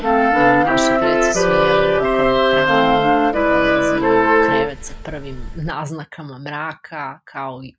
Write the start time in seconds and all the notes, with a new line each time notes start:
0.00 A3 C4 A4 F5
0.32 B3 D4
0.65 C4 E4 G4 E5
0.99 F4 A4
1.33 F3 G4 B4 D5
1.99 C4 C5 E5
2.66 A3 C4 F5
2.99 D4
3.32 G#3 E4 B4 D5
3.99 A3 A4 C5